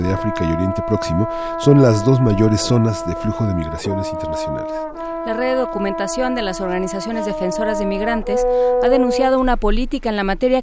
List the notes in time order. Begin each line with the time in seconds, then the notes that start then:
0.00 E4
3.87 D#4
4.93 E4
7.12 D#4
8.22 B3